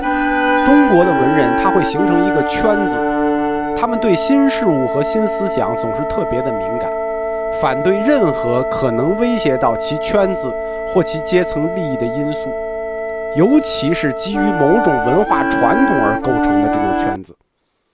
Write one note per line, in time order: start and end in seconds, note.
0.00 0.96 B3
0.00 0.95 D4
0.00 0.96 B4
0.00 1.91 G5
0.96 1.92 C#4
0.96 1.92 E4
0.96 17.16 A4
1.91 2.89 D4
1.91 3.84 D4
1.91 3.81 F#5
2.89 3.83 D3
3.83 14.31 A3
3.83 14.32 C#4
3.83 14.31 E5
14.31 15.27 D4
14.31 15.26 D4
14.31 15.25 F#5
15.25 16.20 C#4
15.25 16.19 E4
15.25 16.20 G5
16.19 16.67 D4
16.19 17.15 D4
16.19 17.16 F#5
16.68 17.16 E4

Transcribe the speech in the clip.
中国的文人他会形成一个圈子，他们对新事物和新思想总是特别的敏感，反对任何可能威胁到其圈子或其阶层利益的因素，尤其是基于某种文化传统而构成的这种圈子。